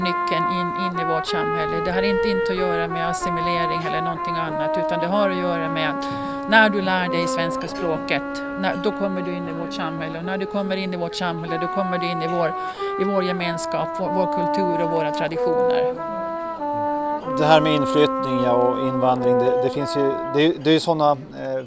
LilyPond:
\new Staff \with { instrumentName = "trombone" } { \time 4/4 \tempo 4 = 94 f'4. fis'8 gis'4 ais'4 | gis'8 fis'8 f'4 fis'8 f'8 dis'4 | cis'2. c'4 | cis'1 |
gis'2 fis'2 | g'4 e'4 d'2 | b4 e'4 d'4 c'4~ | c'2 b4 e'4 | }